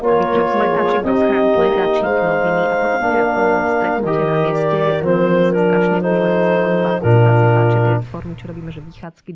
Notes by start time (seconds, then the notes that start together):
0.00 A#3 F4 A#4 C#5
0.55 G#4
1.03 C4 D#4 G4 D#5
1.55 A#3
2.02 G#3 C5 F5
3.00 A#3 D4
3.06 A#4
4.02 D#3 G4 D#5
4.52 D5
5.01 F3 C4 C5
5.52 D4 A#4
6.01 D#4 A4 C5
7.01 A#2 D4 F4 A#4